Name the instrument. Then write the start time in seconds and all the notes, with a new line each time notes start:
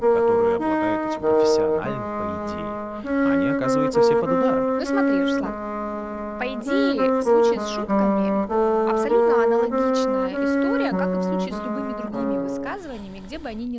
bassoon
0.00 A#3
0.58 D#4
1.21 D#3
1.83 G#3
3.03 C#4
3.61 C4
3.93 A#3
4.24 C4
4.83 C#4
5.42 G#3
6.65 C#4
6.96 C4
7.24 A#3
7.55 G#3
7.87 G3
8.48 A3
9.08 A#3
9.70 C4
10.31 C#4
10.90 F#3
11.49 G#3
12.11 C#3